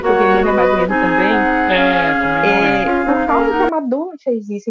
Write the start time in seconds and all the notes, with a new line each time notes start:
0.00 A#3 F#4 C#5 F#5
0.42 B3 B4 D#5
0.87 C4 D#4 G#4 G#5
1.31 F#5
1.72 C#4 F5
2.18 C#3
2.84 C#4 F4
3.04 C4 D#4
3.27 A#3 C#4 A#4
3.49 D#4 F#5